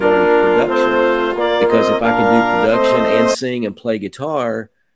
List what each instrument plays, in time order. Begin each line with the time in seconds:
0.00 bassoon A#3, trombone D4, violin F4, clarinet A#4
0.66 bassoon A3, trombone C4, clarinet C5
1.34 bassoon A#3, trombone A#3, clarinet D5
1.68 trombone C4, clarinet D#5
2.00 bassoon A#2, trombone D4, violin A#4, clarinet F5
2.69 bassoon A3, trombone C4, violin C5, clarinet D#5